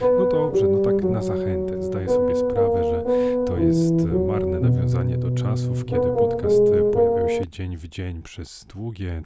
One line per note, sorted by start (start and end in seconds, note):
0.00 0.52 B3
0.52 1.01 G3
1.01 2.04 F#3
2.07 2.55 B3
2.55 3.05 A#3
3.05 3.56 B3
3.56 4.08 E3
4.11 4.60 F#3
4.60 5.89 B2
5.91 6.15 B3
6.15 6.40 A#3
6.42 6.94 G#3
6.94 7.43 A#3